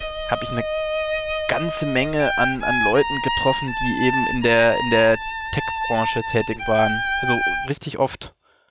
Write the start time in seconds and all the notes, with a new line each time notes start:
0.00 D#5
2.19 G5
2.60 G#5
2.94 A#5
3.67 A5
4.41 A#5
5.11 A5
6.59 G5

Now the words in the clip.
habe ich eine ganze Menge an, an Leuten getroffen, die eben in der, in der Tech-Branche tätig waren. Also richtig oft.